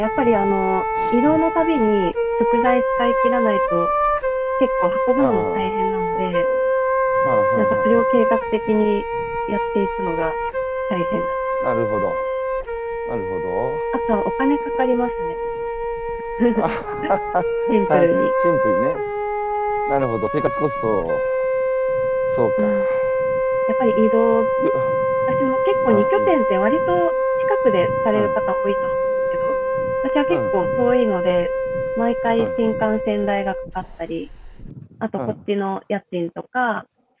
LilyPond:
\new Staff \with { instrumentName = "flute" } { \time 4/4 \tempo 4 = 57 a'2 ais'8 c''4 d''8 | c''4 a'4 c''2 | ais'2 c''2 | ais'1 |
gis'8 ais'8 c''4 gis'4 cis''4 | c''1~ | c''1~ | c''1 | }